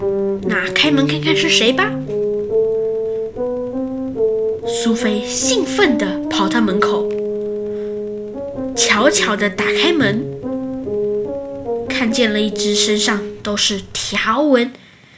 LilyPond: \new Staff \with { instrumentName = "tuba" } { \time 4/4 \tempo 4 = 144 g4 fis4 d4 g4 | c'4 gis4 a2 | b4 c'4 a4 ais4 | b4 c'4 d'4 dis'4 |
gis1 | cis'8 c'8 ais8 gis8 fis4 gis4 | cis4 c'4 gis4 cis'4 | ais8 c'8 cis'4 gis2 | }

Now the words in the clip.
那开门看看是谁吧。”苏菲兴奋地跑到门口，悄悄地打开门，看见了一只身上都是条纹、